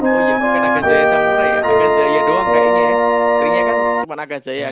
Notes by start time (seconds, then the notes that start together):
0.00 C4 D#4 C5 G#5
0.40 F4 D5
0.81 A#3 G4 D#5 G5
1.63 A3 F4 A#5
2.44 A#3 D5